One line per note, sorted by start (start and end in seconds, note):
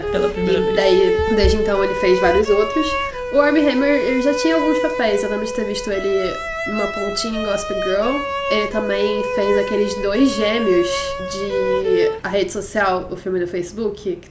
0.00 0.34 G#4
0.34 1.73 A4
1.73 2.43 B4
2.44 3.12 C#5
3.12 5.91 B4
5.92 7.32 E5
7.32 8.01 D#5
8.01 8.71 C#5
8.71 10.10 B4
10.14 11.49 C#5
11.49 11.83 B4
11.83 12.18 A4